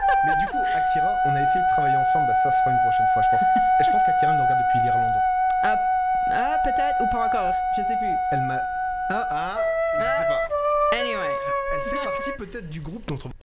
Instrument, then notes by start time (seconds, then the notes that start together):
flute
0.00 G5
0.49 F#5
9.53 E5
10.49 D5
10.97 C#5